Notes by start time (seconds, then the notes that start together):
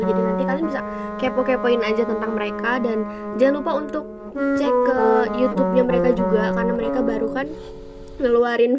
0.00 F#3
0.60 G#3
4.34 C#4
4.63 B3
4.95 A3
5.24 G#3
5.54 F#3
5.88 F3
6.16 F#3
6.79 C#3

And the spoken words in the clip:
Jadi nanti kalian bisa kepo-kepoin aja tentang mereka. Dan jangan lupa untuk cek ke YouTube-nya mereka juga karena mereka baru kan ngeluarin